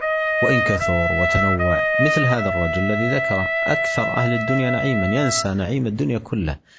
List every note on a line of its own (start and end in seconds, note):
0.00 0.78 D#5
0.79 1.57 E5
1.58 2.36 D#5
2.37 5.49 E5